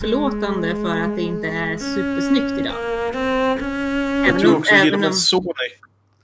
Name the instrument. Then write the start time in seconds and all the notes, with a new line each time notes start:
cello
0.01 G#3
1.80 C#4
2.69 A#3
3.13 C4
3.60 C#4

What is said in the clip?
förlåtande för att det inte är supersnyggt idag. Jag tror också, även om- att Sonic